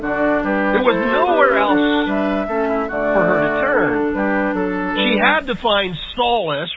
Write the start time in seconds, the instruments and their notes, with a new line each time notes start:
0.00 bassoon D3, clarinet D4, oboe F#4, flute D5
0.43 bassoon G3, oboe G4, flute B4
0.84 bassoon A3, clarinet E4, oboe A4, flute C5
1.07 clarinet F#4
1.24 bassoon B3, oboe D4, clarinet G4, flute B4
1.45 bassoon C#4, oboe E4
1.65 clarinet D4, bassoon D4, oboe F#4, flute A4
2.05 bassoon G3, oboe B4, flute E5
2.47 bassoon A3, clarinet C#4, oboe A4
2.68 oboe E4
2.87 bassoon D3, clarinet A3, oboe F#4, flute D5
3.72 clarinet D4, flute A4
4.13 bassoon G3, oboe G4, flute B4
4.53 bassoon F#3, flute A4, oboe A4
4.94 bassoon G3, flute B4
5.16 oboe G4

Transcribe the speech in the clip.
There was nowhere else for her to turn. She had to find solace